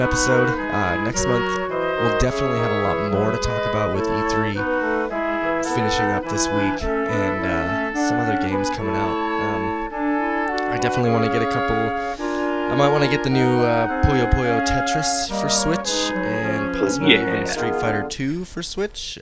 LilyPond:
<<
  \new Staff \with { instrumentName = "flute" } { \time 4/4 \tempo 4 = 106 b'2 cis''4 dis''4 | e''2 dis''4 cis''4 | b'4 e''4 fis''4 gis''4 | e''2 fis''4 gis''8 a''8~ |
a''4. gis''4 fis''4 f''8~ | f''4. gis''2 fis''8~ | fis''4. f''4. dis''8 cis''8 | b'4 cis''8 b'8 ais'4 gis'4 | }
  \new Staff \with { instrumentName = "oboe" } { \time 4/4 fis'4 gis'4 ais'4 c''4 | cis''4. b'4. a'4 | fis'4 gis'4 a'4 b'4 | a'2. b'8 cis''8~ |
cis''4. a'4. b'8 cis''8~ | cis''4. ais'2~ ais'8~ | ais'8 gis'2~ gis'8 ais'4 | gis'2 fis'4 f'4 | }
  \new Staff \with { instrumentName = "clarinet" } { \time 4/4 dis'4. e'8 fis'2 | gis'2. e'4 | dis'4 e'4. dis'8 e'8 d'8 | cis'8 d'8 e'8 cis'8 d'4. e'8~ |
e'4. d'8 e'8 fis'4 gis'8~ | gis'4. f'2 dis'8~ | dis'4. cis'4. ais4 | dis'4 cis'2 b4 | }
  \new Staff \with { instrumentName = "bassoon" } { \time 4/4 b8 ais8 gis4 fis4 e8 dis8 | cis8 dis8 e8 fis8 gis4 a4 | b8 a8 gis8 e8 b4 e4 | a8 b8 cis'8 a8 d'8 cis'8 b8 a8~ |
a4. d'2 cis'8~ | cis'4. d'2 dis'8~ | dis'8 c'4 cis'4. g4 | gis8 fis8 f4 fis8 f8 dis8 d8 | }
>>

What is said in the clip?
episode. Uh, next month, we'll definitely have a lot more to talk about with E3 finishing up this week and uh, some other games coming out. Um, I definitely want to get a couple. I might want to get the new uh, Puyo Puyo Tetris for Switch and possibly yeah. even Street Fighter 2 for Switch.